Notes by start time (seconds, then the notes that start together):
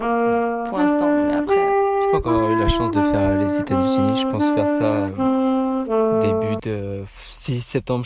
0.00 A#3
0.75 D4
1.46 G4
2.23 E4
2.92 D4
3.68 C4
4.36 D4
5.15 C4
5.86 A3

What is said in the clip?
hmm. pour l'instant. Mais après. Euh, j'ai pas encore eu la chance de faire les États-Unis. Je pense faire ça hmm. début de 6 septembre.